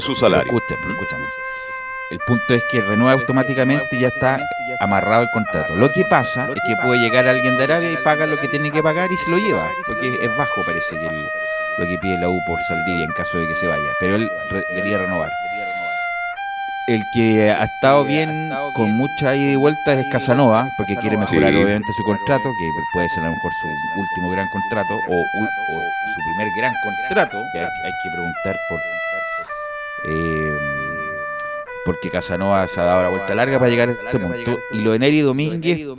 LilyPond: \new Staff \with { instrumentName = "trumpet" } { \time 4/4 \tempo 4 = 55 c''2 d''4 dis''4 | f''4 dis''4 f''8 dis''8 d''4 | c''4 d''4 dis''4 f''4 | d''4 dis''4 f''4 g''4~ |
g''1 | ais''4 a''2 g''4 | a''8 g''8 fis''4 e''4 d''4~ | d''4 b'2. | }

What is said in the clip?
su salario. Escúchame, escúchame. El punto es que renueva automáticamente y ya está amarrado el contrato. Lo que pasa es que puede llegar alguien de Arabia y paga lo que tiene que pagar y se lo lleva, porque es bajo parece que lo que pide la U por Saldivia en caso de que se vaya, pero él debería renovar. El que ha estado bien con mucha ida y vuelta es Casanova, porque quiere mejorar obviamente su contrato, que puede ser a lo mejor su último gran contrato o, su primer gran contrato. Hay, que preguntar por... Eh, porque Casanova se ha dado la vuelta larga para llegar a este punto. Y lo de Neri Domínguez,